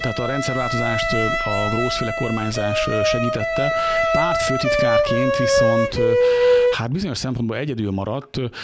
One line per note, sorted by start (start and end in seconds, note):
0.00 2.53 E5
2.54 3.38 D#5
3.38 4.64 E5
4.64 5.06 D5
5.06 5.90 C#5
5.95 6.75 B4